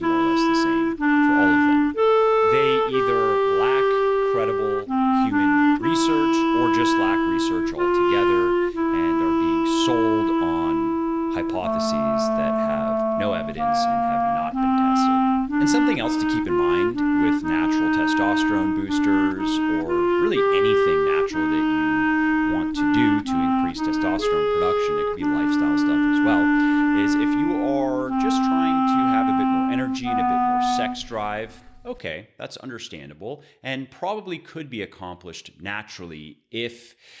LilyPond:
\new Staff \with { instrumentName = "clarinet" } { \time 4/4 \tempo 4 = 62 e'4 d'4 a'4 g'4~ | g'4 c'8 d'8 e'2 | f'4 e'2. | a2 ais4 c'4 |
d'8 dis'8 f'8 d'8 dis'4. d'8 | dis'8 f'8 g'4 dis'4. d'8 | c'8 dis'8 gis'4 d'2~ | d'4 c'2 b4 | }